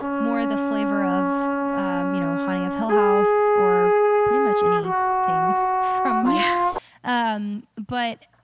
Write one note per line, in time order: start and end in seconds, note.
0.00 2.89 C#4
2.89 4.82 G#4
4.83 6.25 F#4
6.25 6.73 F4